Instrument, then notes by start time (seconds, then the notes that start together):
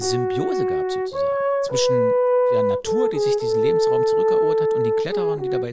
horn
0.00 F#4
1.12 C#5
1.70 B4
2.85 A4
3.13 G#4
3.39 A4
5.09 G#4
5.38 F#4